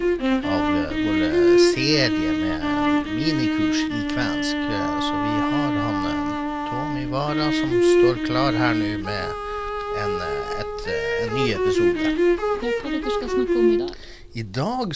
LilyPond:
\new Staff \with { instrumentName = "viola" } { \time 4/4 \tempo 4 = 138 f'8 c'8 d'4 dis'4 f'4 | dis'2 d'4 dis'4~ | dis'4 d'2.~ | d'1~ |
d'8. dis'4 f'4 dis'4~ dis'16~ | dis'8. gis'2.~ gis'16~ | gis'4 ais'4 gis'8 fis'8 f'8 dis'8 | f'8 gis'8 ais'8 dis'8 gis'8 fis'8 f'4 | }